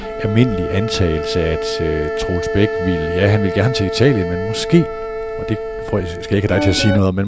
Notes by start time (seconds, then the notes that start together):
0.00 A3 C#4 A4 E5
6.47 D4 F#5
6.75 C#4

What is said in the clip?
almindelig antagelse, at øh, Troels Bæk vil, ja, han vil gerne til Italien, men måske og det får jeg, skal jeg ikke have dig til at sige noget om, men